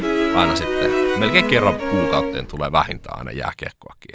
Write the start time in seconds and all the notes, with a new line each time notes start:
0.00 C#4 E4 G#4 E5
0.31 A#4
0.58 D#4 F#4 B4 D#5
0.90 E5
1.07 F#5
1.18 G#3 B3 E5
1.51 D#5
1.78 A#3 C#4 A#4 C#5